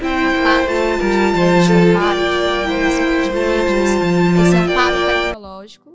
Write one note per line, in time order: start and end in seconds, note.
0.00 0.34 C4
0.00 0.67 E4
0.00 0.99 C5
0.00 0.68 G5
0.35 0.65 A#3
0.65 0.98 A3
0.65 2.64 F4
0.65 1.99 A5
0.99 1.33 G3
0.99 1.33 A#4
1.33 2.00 F3
1.33 1.67 C5
1.67 2.00 A4
1.99 3.33 A#3
1.99 2.67 D5
1.99 3.33 G5
2.64 3.31 E4
2.64 4.35 C5
3.32 3.66 A3
3.32 5.32 F4
3.32 4.66 A5
3.67 4.01 G3
4.01 4.67 F3
4.35 4.51 D5
4.51 4.67 E5
4.66 5.34 A#3
4.66 5.34 D5
4.66 5.32 G5